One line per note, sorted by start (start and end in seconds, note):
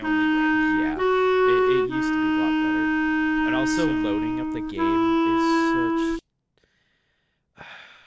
0.02 0.96 D#4
0.96 1.87 F#4
1.87 4.73 D#4
4.75 6.18 E4